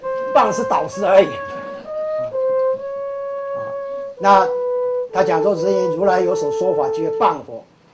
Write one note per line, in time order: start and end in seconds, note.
0.01 0.91 C5
0.91 1.83 C#5
1.84 2.31 D#5
2.31 2.77 C5
2.77 4.15 C#5
4.17 5.09 B4
5.09 5.54 A4
5.54 5.98 B4
5.98 7.36 A4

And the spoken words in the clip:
谤是导师而已。啊，那他讲说，人言如来有所说法，即为谤佛，